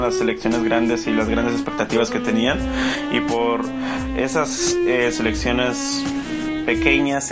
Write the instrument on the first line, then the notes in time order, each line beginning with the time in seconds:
viola
0.00 F#4
0.42 E4
1.04 D4
1.24 C#4
1.66 D4
1.90 A3
2.05 B3
2.51 C4
2.94 D4
3.36 C4
4.57 F4
4.99 D#4
5.42 C#4
6.24 D#4
6.67 E4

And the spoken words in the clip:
las selecciones grandes y las grandes expectativas que tenían y por esas selecciones pequeñas,